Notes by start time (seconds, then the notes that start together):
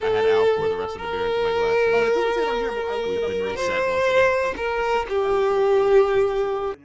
0.00 A4
0.98 A#4
3.55 C5
4.56 A#4
5.08 G4